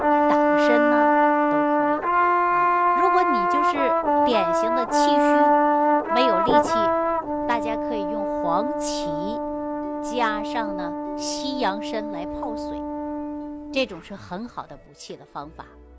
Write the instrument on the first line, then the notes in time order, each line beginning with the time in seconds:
trombone
0.00 D4
2.02 F4
3.75 E4
4.04 D4
4.30 E4
4.89 D4
6.05 E4
6.50 D4
6.66 E4
7.22 D4